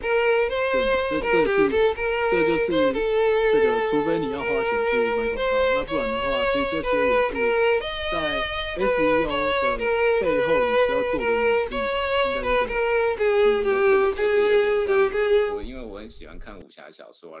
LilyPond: \new Staff \with { instrumentName = "violin" } { \time 4/4 \tempo 4 = 123 ais'4 c''4. ais'8 g'8 a'8 | ais'4. c''8 a'2~ | a'4 ais'2 c''4 | cis''2 b'4 ais'4 |
dis''2 b'4 cis''4 | ais'4 b'2 ais'4 | cis''4. b'8 ais'4 gis'4 | g'4 gis'4. g'8 gis'4 | }